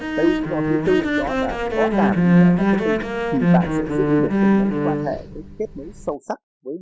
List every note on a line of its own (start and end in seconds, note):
0.00 0.43 D#4
0.45 0.86 D#3
0.86 1.04 D#4
1.04 1.25 D4
1.27 1.49 C4
1.50 1.71 A#3
1.71 1.91 A3
1.91 2.13 G3
2.15 2.57 F3
2.57 2.78 G3
2.78 3.00 A3
3.02 3.40 A#3
3.40 3.61 F3
3.65 3.87 D#3
3.87 4.29 D3
4.29 4.69 G3
4.69 5.12 D3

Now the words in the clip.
cái lý do thứ tư, đó là có làm email marketing thì bạn sẽ giữ được cái mối quan hệ, cái kết nối sâu sắc với